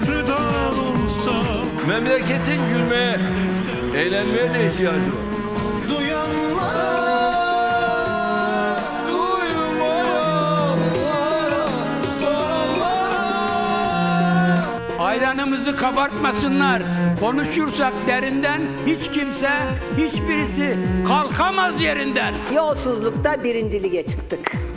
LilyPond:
\new Staff \with { instrumentName = "cello" } { \time 4/4 \tempo 4 = 82 b8 ais8 gis4 dis4 e4 | fis4 b,4 e8 fis8 gis4 | ais4 b4 ais4 gis4 | ais4 b4 e4 e'4 |
cis'4 c'8 ais8 gis4 f4 | ais8 c'8 cis'4 gis8 fis8 f8 dis8 | gis4 cis4 cis'8 c'8 ais8 gis8 | fis4 gis2 cis4 | }